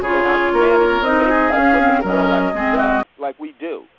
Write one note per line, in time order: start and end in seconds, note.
0.00 0.50 C#3
0.00 1.04 F4
0.00 0.52 G#4
0.00 1.03 C#5
0.52 1.01 A#3
0.52 1.28 A#4
1.01 1.51 C4
1.01 1.51 D#4
1.01 1.51 D#5
1.28 2.00 G#4
1.51 1.77 C#4
1.51 2.03 C#4
1.51 2.01 F5
1.78 2.03 C4
2.00 2.53 F#3
2.00 2.54 C#4
2.00 2.51 A#4
2.00 3.03 D#5
2.53 3.03 G#3
2.53 3.03 C4
2.53 2.78 G#4
2.78 3.03 F#4